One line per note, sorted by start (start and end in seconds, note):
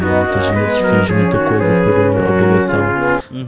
0.00 0.26 B3
0.00 0.27 D#4
0.00 0.54 F#4
0.00 1.07 D#5
0.26 0.52 A#3
0.26 0.54 C#4
0.53 0.79 G#3
0.53 1.08 B3
0.53 0.81 B4
0.79 1.06 F#3
0.79 1.08 A#4
1.08 1.32 F3
1.08 2.95 C#4
1.08 1.33 G#4
1.08 1.60 C#5
1.32 1.59 D#3
1.32 1.59 F#4
1.59 1.87 F3
1.59 2.12 G#4
1.59 2.12 B4
1.89 2.16 C#3
2.12 2.69 F#3
2.12 2.68 F#4
2.12 2.66 A#4
2.68 3.20 C#3
2.68 3.20 F4
2.68 3.20 G#4
2.95 3.20 B3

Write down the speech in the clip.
E eu muitas vezes fiz muita coisa por eh, obrigação uhum.